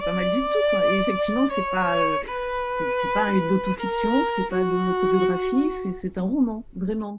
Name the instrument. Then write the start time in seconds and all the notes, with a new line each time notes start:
violin
0.00 D5
1.49 C#5
2.27 B4
3.78 A#4
4.50 F#4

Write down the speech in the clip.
pas mal du tout. Quoi. Et effectivement, c'est pas, euh, c'est, pas de l'autofiction, c'est pas de l'autobiographie, c'est, un roman, vraiment.